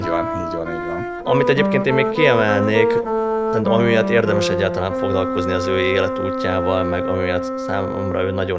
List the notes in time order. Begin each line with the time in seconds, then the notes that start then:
0.00 E4
0.64 F4
1.24 B3
1.55 G3
1.87 A3
2.13 B3
2.46 C4
2.72 A#3
3.03 A3
3.63 G3
4.23 F3
4.87 C4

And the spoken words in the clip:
így van, így van, így van. Amit egyébként én még kiemelnék, szerintem ami miatt érdemes egyáltalán foglalkozni az ő életútjával, meg ami miatt számomra ő nagyon